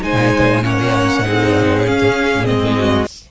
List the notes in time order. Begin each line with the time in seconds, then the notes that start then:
0.00 G#3 D#4 C5 G#5
0.62 A#3 C#4 C#5 F#5
1.23 C4 D#4 G#4
1.85 C#4 F5
2.43 C4 D#5
2.49 G#3
2.77 F#4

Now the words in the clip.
Maestro, buenos días, un saludo a Roberto. Buenos días.